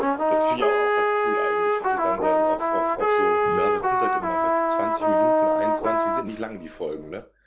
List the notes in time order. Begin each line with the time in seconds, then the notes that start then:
0.00 C#4
0.18 D#4
0.60 G#4
1.83 F#4
1.98 E4
2.21 D#4
2.59 E4
2.99 G#4
3.83 F#4
4.22 E4
5.00 D#4
5.84 E4